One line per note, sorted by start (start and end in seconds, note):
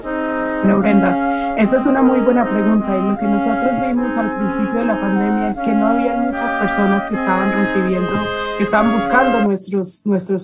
0.00 0.81 C4
0.00 0.78 D#4
0.00 6.31 G#4
0.00 0.79 D#5
0.78 1.57 C#4
0.78 1.58 C#4
0.78 1.58 F5
1.58 1.96 G#3
1.58 1.99 C4
1.58 3.14 D#5
1.96 2.35 A#3
1.96 2.39 C#4
2.38 2.77 C4
2.38 2.78 D#4
2.78 3.17 G#3
2.78 3.17 C4
3.14 3.95 C#4
3.14 3.97 C#4
3.14 3.93 F5
3.95 5.53 C4
3.95 4.34 D#4
3.95 5.13 G#5
4.34 4.74 C#4
4.76 5.54 D#4
5.13 5.53 F#5
5.54 6.31 C#4
5.54 7.12 C#4
5.54 6.32 F5
6.31 7.10 A#3
6.31 7.10 G4
6.31 8.69 D#5
7.11 7.49 C4
7.11 7.91 C4
7.11 7.91 G#4
7.49 7.88 D#4
7.91 8.70 G#3
7.91 9.46 G#4
7.91 8.70 C5
8.70 9.46 C#4
8.70 9.09 C#5
8.70 9.46 F5
9.09 9.46 C5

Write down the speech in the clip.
Bueno, Brenda, esa es una muy buena pregunta y lo que nosotros vimos al principio de la pandemia es que no habían muchas personas que estaban recibiendo, que estaban buscando nuestros, nuestros